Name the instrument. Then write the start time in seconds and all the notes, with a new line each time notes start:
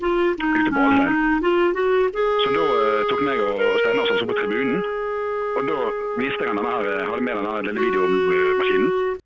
clarinet
0.00 F4
0.37 D#4
0.70 C#4
1.05 D#4
1.41 F4
1.73 F#4
2.13 G#4
3.56 A#4
4.23 G#4
7.75 F#4